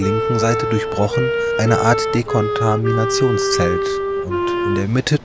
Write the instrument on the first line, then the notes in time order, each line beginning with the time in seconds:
clarinet
0.01 A4
1.09 A#4
1.64 A4
2.26 G#4
2.81 G4
4.27 F4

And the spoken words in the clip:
linken Seite durchbrochen eine Art Dekontaminationszelt, und in der Mitte